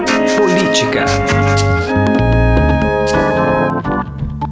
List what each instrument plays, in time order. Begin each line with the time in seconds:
0.00 tuba C4, trombone D#4, horn G#4, trumpet D#5
0.93 tuba C#4, trombone C#4, trumpet F5
1.86 tuba C4, trombone D#4, trumpet G#5
2.79 tuba G#3, horn C5